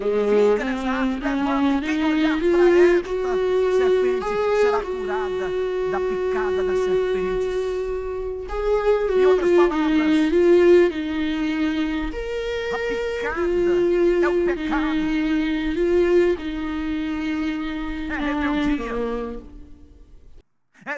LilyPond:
\new Staff \with { instrumentName = "viola" } { \time 4/4 \tempo 4 = 99 gis4 c'4 cis'4 dis'4 | f'4 fis'2 gis'4 | fis'1~ | fis'2 gis'4 fis'8 f'8 |
dis'4 f'4 dis'2 | ais'2 f'2 | dis'2 f'4 dis'4~ | dis'2 d'4 ais4 | }